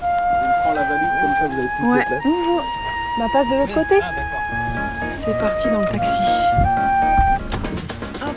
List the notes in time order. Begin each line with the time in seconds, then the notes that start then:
0.00 F5
0.74 G5
1.48 G#5
2.19 A#5
3.70 G#5
5.18 D#5
5.96 F5
6.64 G5